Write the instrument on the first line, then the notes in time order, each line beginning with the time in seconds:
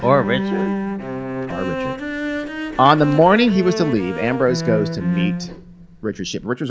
cello
0.00 G3
0.99 C3
1.51 C4
1.99 D4
2.47 D#4
2.75 D4
2.99 C4
3.22 A#3
3.49 A3
3.96 A#3
4.47 E3
4.98 F3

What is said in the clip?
or Richard. Or Richard. On the morning he was to leave, Ambrose goes to meet Richard's ship. Richard's